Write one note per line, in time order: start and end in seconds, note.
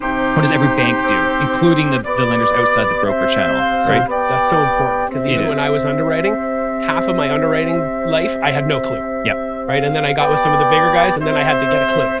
0.00 1.01 C3
0.00 2.00 D#4
0.00 2.04 G4
0.00 2.01 C5
1.01 2.03 C4
2.00 3.06 B3
2.00 12.17 G4
2.00 3.04 D5
2.00 3.06 D5
3.04 4.06 C4
3.04 4.09 C5
3.04 3.55 E5
3.57 4.08 F5
4.06 5.07 B3
4.06 5.10 D5
4.06 5.11 G5
5.07 10.16 C4
5.07 10.19 C5
5.07 9.66 E5
9.66 10.16 F5
10.16 11.18 B3
10.16 11.19 D5
10.16 11.18 G5
11.19 12.19 C4
11.19 12.19 C5
11.19 12.19 E5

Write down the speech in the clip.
What does every bank do, including the the lenders outside the broker channel? That's right. so that's so important because even when I was underwriting, half of my underwriting life, I had no clue. Yeah. Right. And then I got with some of the bigger guys, and then I had to get a clue.